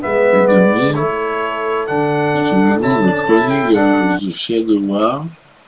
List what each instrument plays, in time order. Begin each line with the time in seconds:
0.00 tuba G#3, trombone B3, horn B4, trumpet E5
0.47 trumpet D5
0.94 tuba A3, trombone E4, horn A4, trumpet C#5
1.86 tuba D3, trombone D4, trumpet F#5
2.34 tuba D4
2.80 tuba C#4, trombone E4, trumpet A5
3.03 trombone D4
3.28 trombone E4
3.49 trumpet G5
3.73 trombone D4, tuba D4, trumpet F#5